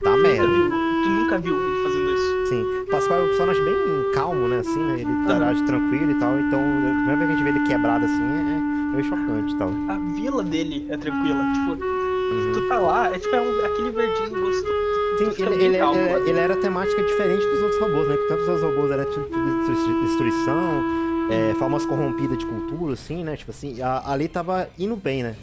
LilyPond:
\new Staff \with { instrumentName = "clarinet" } { \time 4/4 \tempo 4 = 84 g'8 f'8 e'4 fis'2 | g'2 fis'8 e'8 d'4~ | d'1~ | d'2.~ d'8 cis'8~ |
cis'8 fis'2 gis'4 a'8 | fis'8 gis'4 fis'8 e'8 fis'4 gis'8~ | gis'2. e'4~ | e'1 | }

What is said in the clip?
Tá tu merda. Nunca viu, tu nunca viu ele fazendo isso. Sim. Pascoal é um personagem bem calmo, né, assim, né? Ele uhum. tranquilo e tal. Então, a primeira vez que a gente vê ele quebrado assim é, é meio chocante e tal. A vila dele é tranquila. Tipo, Uhum. Tu tá lá, é tipo é um, aquele verdinho gostoso. Sim, ele, ele, calmo, ele, ele, era temática diferente dos outros robôs, né? Que tantos outros robôs era tipo destruição, é, uhum. formas corrompidas de cultura, assim, né? Tipo assim, a, ali tava indo bem, né?